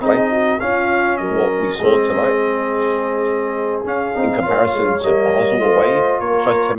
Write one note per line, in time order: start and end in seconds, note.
0.00 0.59 C4
0.00 0.59 D#4
0.00 0.31 G#4
0.00 0.60 D#5
0.31 0.60 F#4
0.60 1.78 C#4
0.60 1.19 C#4
0.60 1.20 F4
0.60 1.17 F5
1.17 1.78 F#3
1.17 1.78 A#4
1.17 3.81 D#5
1.78 3.84 G#3
1.78 3.84 C4
1.78 4.42 G#4
3.84 4.13 C#4
3.84 5.03 F5
4.13 4.45 C4
4.13 4.41 D#4
4.41 4.73 A#3
4.41 5.00 F4
4.41 5.60 C#5
4.73 5.02 G#3
5.02 5.61 G3
5.02 5.60 A#3
5.02 6.19 D#5
5.60 6.20 A3
5.60 6.75 F4
5.60 6.19 C5
6.19 6.75 A#3
6.19 6.75 A#4
6.19 6.75 C#5